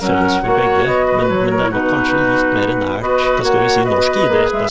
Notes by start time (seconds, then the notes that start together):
0.00 F#3 C#4 A#4 F#5
0.41 A#3 F#4 C#5
0.85 B3 D#5
1.06 B4
1.28 F#3 C#5
1.50 A#4
1.60 E4
1.70 B2 D#4 F#4 B4
3.00 B3 F#4 B4 D#5
3.42 A#3 C#5 F#5
3.84 B3 B4 D#5
4.28 A#3 G#4
4.52 G#3 E5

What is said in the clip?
felles for begge, men, men det er nok kanskje litt mer nært hva skal vi si, norsk idrett, det